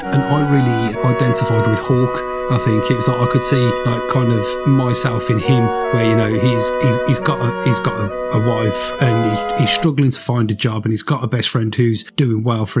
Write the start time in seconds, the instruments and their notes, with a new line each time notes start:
0.00 bassoon F#3, clarinet C#4, oboe A#4, flute F#5
0.45 bassoon G#3, oboe B4
0.91 bassoon A#3, clarinet F#4, oboe C#5, flute E5
1.36 oboe A#4
1.82 bassoon B3, oboe B4, flute D#5
5.38 bassoon A#3, oboe C#5, flute F#5
5.83 flute E5
6.28 bassoon B3, oboe B4, flute D#5
7.17 bassoon F#3, oboe A#4, flute C#5
8.06 bassoon B3, oboe B4, flute D#5
8.97 bassoon G#3, clarinet G#4, flute F5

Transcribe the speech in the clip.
And I really identified with Hawk. I think it was like I could see like kind of myself in him, where you know he's he's, he's got a he's got a, a wife and he, he's struggling to find a job, and he's got a best friend who's doing well for